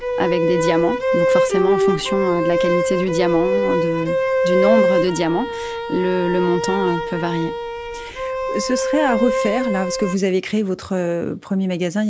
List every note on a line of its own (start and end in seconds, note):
0.00 1.00 B4
1.00 1.49 C5
1.49 2.00 G4
2.04 3.06 C5
3.06 4.05 B4
4.05 5.06 C5
5.06 8.11 A#4
8.14 10.15 C5